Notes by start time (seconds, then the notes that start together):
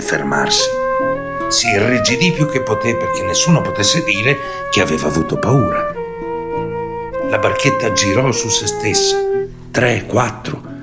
0.00 G#4
0.58 C5
1.15 C#5
1.63 F5
1.79 D#5
2.07 A#4
2.37 C5
4.13 C#5
5.34 D5
5.94 A#4
7.12 C5
8.32 A#4
8.60 G#4
8.90 G4